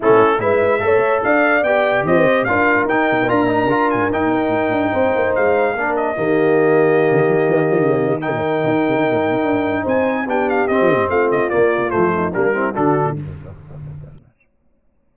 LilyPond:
<<
  \new Staff \with { instrumentName = "trumpet" } { \time 4/4 \tempo 4 = 146 a'4 e''2 f''4 | g''4 dis''4 f''4 g''4 | ais''4. gis''8 g''2~ | g''4 f''4. dis''4.~ |
dis''1 | g''1 | gis''4 g''8 f''8 dis''4 f''8 dis''8 | d''4 c''4 ais'4 a'4 | }
  \new Staff \with { instrumentName = "horn" } { \time 4/4 e'4 b'4 cis''4 d''4~ | d''4 c''4 ais'2~ | ais'1 | c''2 ais'4 g'4~ |
g'1 | ais'1 | c''4 g'2 f'4~ | f'4. dis'8 d'8 e'8 fis'4 | }
  \new Staff \with { instrumentName = "trombone" } { \time 4/4 cis'4 e'4 a'2 | g'2 f'4 dis'4 | f'8 dis'8 f'4 dis'2~ | dis'2 d'4 ais4~ |
ais1 | dis'1~ | dis'4 d'4 c'2 | ais4 a4 ais8 c'8 d'4 | }
  \new Staff \with { instrumentName = "tuba" } { \time 4/4 a4 gis4 a4 d'4 | b4 c'4 d'4 dis'4 | d'2 dis'4. d'8 | c'8 ais8 gis4 ais4 dis4~ |
dis1~ | dis4 dis'2 d'4 | c'4 b4 c'4 a4 | ais4 f4 g4 d4 | }
>>